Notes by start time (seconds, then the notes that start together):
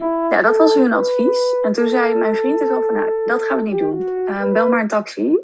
0.00 E4
0.45 A4
0.90 B4
1.77 A4
3.70 G4
3.92 F#4
4.39 B4